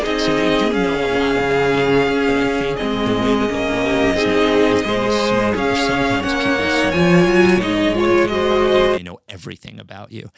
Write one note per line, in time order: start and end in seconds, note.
0.00 0.72 C4
0.00 0.70 D#4
0.00 3.79 G#4
0.00 0.72 D#5
0.71 2.78 C#4
0.71 1.39 C#4
0.71 2.75 F5
1.39 2.07 C#3
2.07 2.76 C#4
2.75 3.49 G#3
2.75 3.47 C4
2.75 5.51 D#5
3.49 4.14 A#3
3.49 4.15 C#4
3.84 4.15 G4
4.14 4.83 C4
4.14 4.84 D#4
4.14 4.84 G#4
4.84 5.53 G#3
4.84 6.22 G#4
4.84 5.54 C5
5.54 6.24 C#4
5.54 8.30 C#5
5.54 6.22 F5
6.22 6.93 A#3
6.22 6.57 C#4
6.22 6.91 F#5
6.59 6.93 D#4
6.91 7.25 F3
6.91 7.61 F4
6.91 7.60 G#5
7.25 7.60 F#3
7.61 8.98 G#3
7.61 7.94 D#4
7.61 7.95 D#5
7.94 8.28 F4
7.94 8.27 C#5
8.27 8.98 F#4
8.27 8.98 C5
8.27 8.96 D#5